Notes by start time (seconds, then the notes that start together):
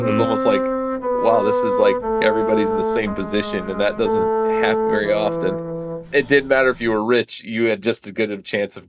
0.00 C4
1.00 B3
2.01 A3
3.05 G#3
4.02 A3
5.01 E3